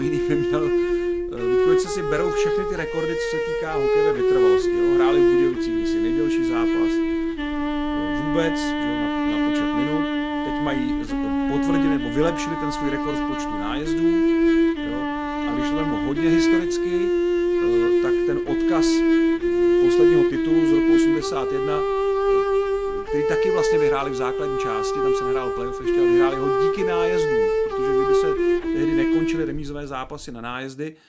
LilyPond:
\new Staff \with { instrumentName = "viola" } { \time 4/4 \tempo 4 = 65 f'4. fis'8 gis'4 ais'4 | gis'8 fis'8 f'4 e'2 | d'1 | cis'4 d'2 e'4 |
d'4. e'8 f'2 | e'4 f'4 e'4 g'4~ | g'4 a'4 g'2 | f'8 g'8 a'4 g'8. f'16 e'4 | }